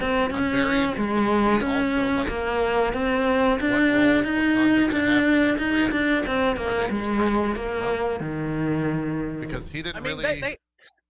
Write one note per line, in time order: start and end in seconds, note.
0.00 0.30 C4
0.30 0.96 C#4
0.96 1.60 G#3
1.60 2.26 C#4
2.27 2.93 A#3
2.93 3.59 C4
3.60 4.23 D4
4.23 4.89 D#4
4.91 5.57 D4
5.57 5.90 D#4
5.91 6.24 D4
6.26 6.56 C4
6.56 6.89 A#3
6.90 7.55 G#3
7.55 8.20 A#3
8.20 9.52 D#3